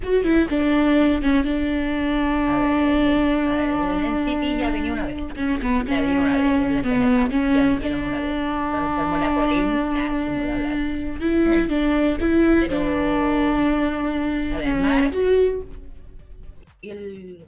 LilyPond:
\new Staff \with { instrumentName = "viola" } { \time 4/4 \tempo 4 = 123 fis'8 e'8 d'4. cis'8 d'4~ | d'1~ | d'2. cis'8 b8 | cis'2 b4 cis'4 |
d'1~ | d'2. e'4 | d'4 e'4 d'2~ | d'2 cis'4 fis'4 | }